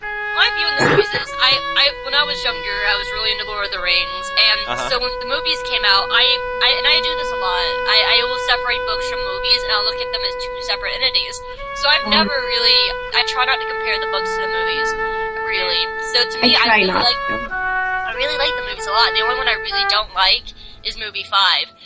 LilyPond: \new Staff \with { instrumentName = "oboe" } { \time 4/4 \tempo 4 = 96 gis'2 cis''4 b'4~ | b'2 cis''2 | b'1~ | b'1~ |
b'2~ b'8 cis''4 b'8~ | b'4 a'2.~ | a'2. cis''4 | fis'4 b'4 a'4. g'8 | }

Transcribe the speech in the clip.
my view in the movies is I, I when I was younger, I was really into Lord of the Rings, and Uh-huh. so when the movies came out, I, I and I do this a lot. I, I will separate books from movies, and I'll look at them as two separate entities. So I've Mhm. never really. I try not to compare the books to the movies, really. So to I me, I, try really not like. to. I really like the movies a lot. The only one I really don't like is movie five,